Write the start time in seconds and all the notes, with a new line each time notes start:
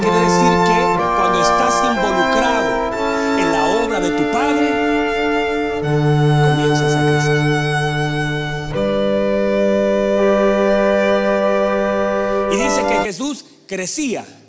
0.00 F3 F4 A4 A5
0.97 A#3 D5 G5
1.95 C4 E4 C5
2.45 A#4
2.90 C#4 A4 A5
3.89 D4 F5
5.82 D3 F#5
8.71 G3 B4 D5
10.17 G4
12.58 D4 E5
12.83 F5